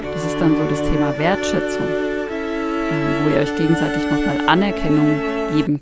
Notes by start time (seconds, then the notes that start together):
0.00 D3 D4 F#4 D5
1.15 D4 F#4 A4
2.29 C#4 E4 E5
3.40 D4 F#5
4.54 A3 C#4 E5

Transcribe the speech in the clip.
Das ist dann so das Thema Wertschätzung, ähm, wo ihr euch gegenseitig nochmal Anerkennung geben